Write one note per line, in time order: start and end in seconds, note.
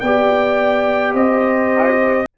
0.00 1.14 B3
0.00 2.26 G4
0.00 1.14 D5
0.00 1.13 G5
1.14 2.26 C4
1.14 2.26 C5
1.14 2.26 D#5